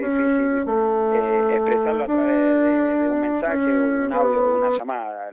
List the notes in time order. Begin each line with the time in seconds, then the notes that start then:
0.00 C#4
0.66 A3
2.07 D4
3.46 C#4
4.10 B3